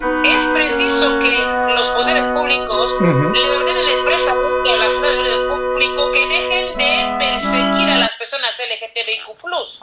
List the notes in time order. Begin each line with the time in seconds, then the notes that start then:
0.00 B3 D#4 F#4 B4
0.67 A#3 C#4 C#5
1.33 B3 D#5
2.00 B2
2.67 B3 F#4 B4
6.73 G#3 B3 E5
7.40 G3 C#4 E4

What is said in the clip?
es preciso que los poderes públicos le ordenen expresamente a la fuerza de orden público que dejen de perseguir a las personas LGTBIQ+.